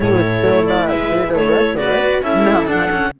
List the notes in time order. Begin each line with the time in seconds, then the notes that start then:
0.00 A2 E4 A4 C#5
0.44 A3
0.66 D5
0.87 G#3 B4 E5
1.33 A3 A4 C#5
1.76 B3 F#4 B4 D5
2.21 C#4 E4 A4 E5
2.66 D4 F#5
2.91 C#4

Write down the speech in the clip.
he was still not clear to wrestle, right? No, not even.